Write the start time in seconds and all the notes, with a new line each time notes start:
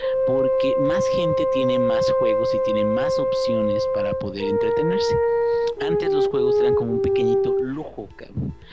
0.00 C5
4.38 A#4
5.76 G#4
6.03 G4
6.30 G#4
6.87 G4